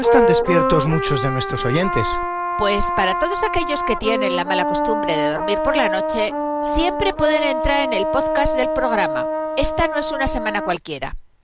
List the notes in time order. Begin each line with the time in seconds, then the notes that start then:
0.02 A#3
0.44 C4
0.90 G4
1.81 F4
4.02 C4
4.45 D4
5.39 D#4
6.28 D4
7.16 D#4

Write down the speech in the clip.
están despiertos muchos de nuestros oyentes. Pues para todos aquellos que tienen la mala costumbre de dormir por la noche, siempre pueden entrar en el podcast del programa. Esta no es una semana cualquiera.